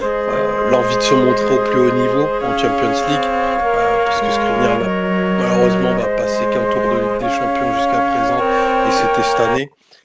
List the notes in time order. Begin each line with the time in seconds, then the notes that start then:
0.00 G#3 G#4 C5 D#5
2.40 C#4 C#5 F5
3.00 C4
3.59 A#3 A#4
4.20 G#3
4.80 F#3 D#5
6.00 G#3 G#4 C5
7.19 C#4 C#5 F5
8.36 C4 A#4 G5
9.02 A#3